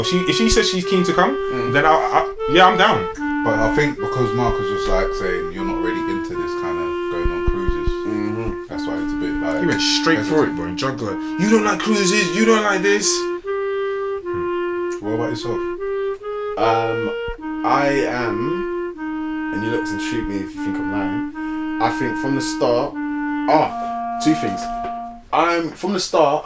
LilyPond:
\new Staff \with { instrumentName = "clarinet" } { \time 4/4 \tempo 4 = 76 fis'4 g'2 a'4 | d'4 g'2 e'4 | f'2. d'4~ | d'2 dis'4 f'4 |
dis'8 f'8 g'4 f'4 dis'8 f'8 | g'8 gis'8 ais'4 dis'4 f'4 | dis'2 d'4 dis'4~ | dis'4 d'4 ais2 | }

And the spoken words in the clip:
If she if she says she's keen to come, Mm. then I, I yeah I'm down. But I think because Marcus was like saying you're not really into this kind of going on cruises, Mm-hmm. that's why it's a bit like. He went straight for it, bro. Juggler. You don't like cruises. You don't like this. What about yourself? Um, I am, and you look and shoot me if you think I'm lying. I think from the start, ah, two things. I'm from the start.